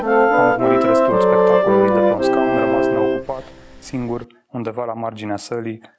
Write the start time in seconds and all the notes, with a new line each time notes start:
0.00 A3 C4 A4 F5
0.29 B3 D4
0.54 C4 E4 G4 E5
0.84 C5
1.10 F#3 A4 D5
1.62 G3 G4 B4
1.89 F4
2.15 C3 E4 G4 C5